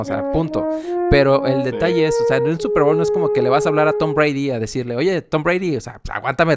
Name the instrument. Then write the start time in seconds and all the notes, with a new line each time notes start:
horn
0.00 C#4
0.43 D#4
0.83 F4
1.27 C#4
1.71 A#4
2.55 G#4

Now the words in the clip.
O sea, punto. Pero el detalle es, o sea, en un Super Bowl no es como que le vas a hablar a Tom Brady a decirle, oye, Tom Brady, o sea, pues, aguántame